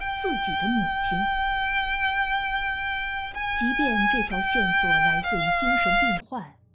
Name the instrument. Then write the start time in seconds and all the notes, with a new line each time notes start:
violin
0.00 G5
3.34 G#5
4.30 G5
5.23 F5